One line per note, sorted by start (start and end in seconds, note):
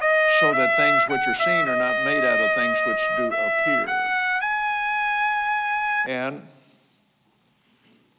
0.00 0.52 D#5
0.52 1.07 E5
1.09 1.37 F#5
1.39 1.65 E5
1.65 3.30 D#5
3.30 3.85 E5
3.87 4.41 F#5
4.41 6.06 G#5